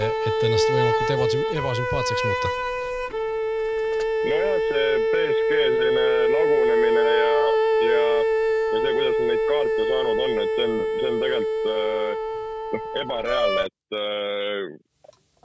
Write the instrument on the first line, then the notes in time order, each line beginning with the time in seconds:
violin
0.00 A4
1.54 B4
3.11 A4
13.26 D5